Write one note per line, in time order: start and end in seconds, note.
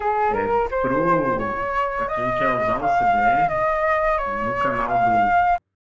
0.00 0.33 G#4
0.33 0.68 A#4
0.70 1.38 C5
1.38 2.08 C#5
2.08 2.77 D#5
2.81 3.49 F5
3.49 4.17 D#5
4.17 4.87 C#5
4.88 5.58 F5